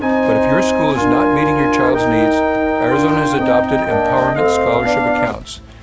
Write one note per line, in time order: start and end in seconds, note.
0.00 0.98 C4
0.00 0.95 D#4
0.00 0.97 C5
0.00 1.94 G#5
0.95 1.94 D4
0.95 1.92 F4
0.95 3.37 A#4
1.93 2.90 D#4
1.93 2.91 D#4
1.93 4.35 G5
2.90 3.38 D4
2.90 3.38 F4
3.37 3.86 C4
3.37 3.88 D#4
3.37 4.83 D#5
3.86 4.35 A#3
3.86 4.36 D4
4.35 4.83 A3
4.35 4.82 C4
4.35 5.31 F5
4.82 5.31 B3
4.82 5.31 D4
4.82 5.33 D5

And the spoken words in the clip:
But if your school is not meeting your child's needs, Arizona has adopted Empowerment Scholarship accounts.